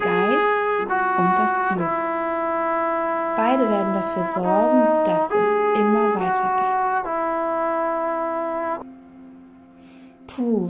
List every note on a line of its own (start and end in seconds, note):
0.00 0.87 G#4
0.89 1.77 F#4
1.78 4.42 E4
4.43 5.29 D#4
5.29 6.18 G#4
6.19 7.04 F#4
7.04 8.80 E4